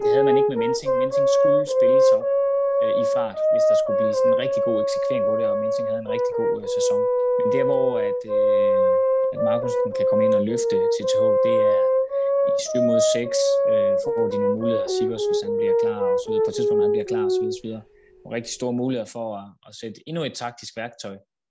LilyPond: \new Staff \with { instrumentName = "horn" } { \time 4/4 \tempo 4 = 109 gis'4 ais'8 c''8 cis''4 c''4 | cis''2 dis''4 cis''8 c''8 | cis''2. b'8 ais'8 | b'2. c''4~ |
c''4 d''8 b'8 c''4 ais'4 | c''2 cis''4 dis''4 | cis''4. ais'8 b'8 cis''8 fis'8 gis'8 | ais'4 b'8 a'8 gis'4 fis'4 | }